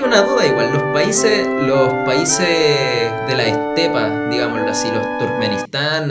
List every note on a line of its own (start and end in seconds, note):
0.00 1.15 B3
0.00 1.13 D4
0.00 2.27 G4
0.00 1.15 D5
1.15 1.69 C4
1.15 2.29 C4
1.15 1.72 E5
1.69 2.25 D4
1.69 2.28 F5
2.27 3.42 C#4
2.27 3.41 E4
2.27 4.54 A4
2.27 3.41 G5
3.42 4.53 D4
3.42 5.65 D4
3.42 4.54 F#5
4.53 5.65 B3
4.53 5.65 B4
4.53 5.65 G#5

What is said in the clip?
una duda igual. Los países, los países de la estepa, digámoslo así, los Turkmenistán,